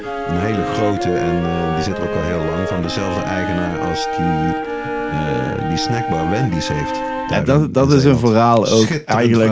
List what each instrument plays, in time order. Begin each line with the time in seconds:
0.00 cello C#4, viola C#4, clarinet G#4, flute F5
0.48 cello C4, viola D#4
0.95 cello A#3, viola F4, clarinet C#5
1.41 viola G4, flute F#5
1.87 cello G#3, viola G#4, clarinet C5, flute D#5
2.35 cello A#3, clarinet C#5
2.77 viola D#4, clarinet D#5, flute G#5
2.83 cello C4
3.27 cello D4
3.70 cello D#4, clarinet A#4, flute G5
4.64 viola A#3, cello D4, flute G#5
5.56 viola D#4, cello D#4, flute G5
6.49 cello C4, clarinet C5, flute A5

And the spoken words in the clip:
Een hele grote en die zit er ook al heel lang. Van dezelfde eigenaar als die, die snackbar Wendy's heeft. Ja, dat, dat is een verhaal ook eigenlijk.